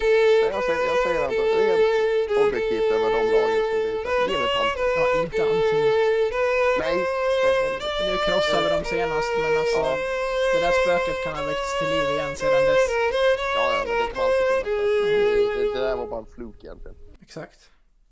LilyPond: \new Staff \with { instrumentName = "violin" } { \time 4/4 \tempo 4 = 119 a'4 b'4. a'4.~ | a'8 gis'8 a'2. | b'8 cis''4 b'4 a'4.~ | a'8 b'4 c''2 d''8~ |
d''4. ais'2 c''8~ | c''2~ c''8 cis''4.~ | cis''8 c''4 ais'8 c''8 cis''4 ais'8 | c''4 gis'2. | }